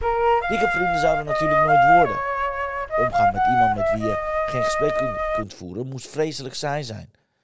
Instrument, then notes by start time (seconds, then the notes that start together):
flute
0.01 A#4
0.41 F5
1.27 D#5
1.67 F5
2.04 C#5
2.89 D#5
3.12 F5
3.34 F#5
3.76 E5
3.99 D#5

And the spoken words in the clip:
Dikke vrienden zouden natuurlijk nooit worden. Omgaan met iemand met wie je geen gesprek kunt, voeren, moest vreselijk saai zijn.